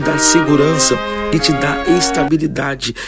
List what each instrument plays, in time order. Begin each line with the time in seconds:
0.00 cello D#4, viola G4, oboe A#4, flute D#5
0.46 cello C4, oboe C5
0.93 cello G#3, viola G#4
1.37 cello C#4, oboe C#5, flute F5
1.84 cello A#3, viola C#4, flute F#5